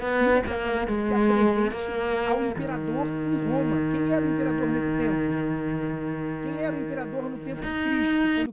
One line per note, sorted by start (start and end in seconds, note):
0.00 0.42 B3
0.46 0.87 A#3
0.87 1.71 G#3
1.71 2.55 A#3
2.56 7.62 D#3
7.62 8.46 D#4